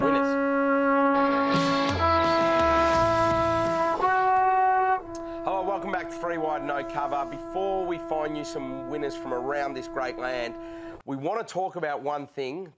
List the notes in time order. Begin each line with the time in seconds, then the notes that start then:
0.00 C#4
1.98 E4
4.00 F#4
5.00 E4